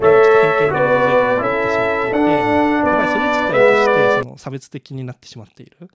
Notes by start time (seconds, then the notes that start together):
0.00 A3 A4 C#5 E5
0.69 B3 F#4 B4 D5
1.38 C#4 E4 A4 E5
2.11 D4 F#5
2.83 B3 B4 D5
3.52 G#3 B3 E5
3.86 D5